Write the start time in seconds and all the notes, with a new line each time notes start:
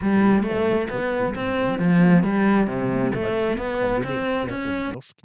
0.01 G3
0.43 A3
0.89 B3
1.34 C4
1.78 F3
2.23 G3
2.67 C3
3.14 A3
3.57 B3
4.03 C4
4.49 C#4